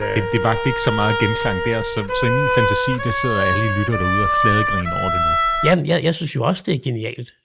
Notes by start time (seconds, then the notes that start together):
0.00 A#4
2.08 B4
2.98 C#5
3.91 D5
4.84 E5